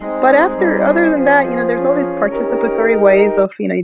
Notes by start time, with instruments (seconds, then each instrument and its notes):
0.00 bassoon G#3, horn C4 D#4, flute G#4
0.56 bassoon G3
1.13 bassoon F3, horn F4
1.74 horn C#4
2.30 bassoon D#3, horn G4, flute A#4
2.87 horn D#4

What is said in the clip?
But after, other than that, you know, there's all these participatory ways of, you know,